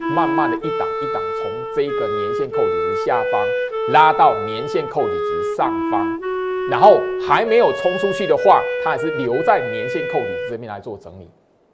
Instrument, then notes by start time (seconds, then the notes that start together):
clarinet
0.00 E4
0.59 A4
1.85 G#4
2.50 A4
3.08 B4
3.70 A4
4.95 G#4
5.59 E4
6.19 F#4
7.44 C#5
8.35 B4
8.96 A#4
9.30 B4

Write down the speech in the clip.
慢慢的一档一档从这个年线扣底值下方拉到年线扣底值上方。然后还没有冲出去的话，它还是留在年线扣底这边来做整理。